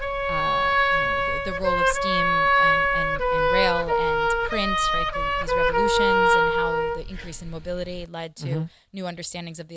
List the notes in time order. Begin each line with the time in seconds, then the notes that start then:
0.00 C#5
1.63 C5
1.93 C#5
3.19 B4
3.87 A#4
4.49 D#5
5.12 C#5
5.47 B4
5.72 A#4